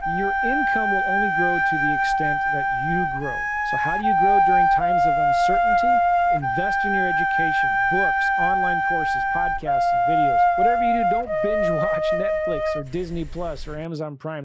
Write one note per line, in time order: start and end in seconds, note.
0.00 3.20 G5
3.20 4.00 G#5
4.02 4.79 G5
4.79 6.39 F5
6.40 9.60 G5
9.64 11.24 F5
11.25 12.85 D#5